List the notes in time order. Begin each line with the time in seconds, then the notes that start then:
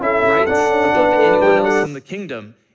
0.00 C#4 E4 A4 E5
0.46 D4 F#5
0.69 C#4
0.95 B3 B4
1.15 A3
1.40 G3 G5
1.64 A4 F#5